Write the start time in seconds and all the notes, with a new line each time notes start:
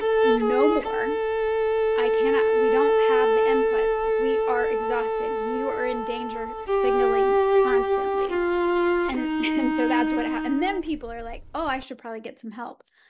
0.00 A4
0.40 G#4
0.83 A4
6.66 G4
8.29 F4
9.14 D#4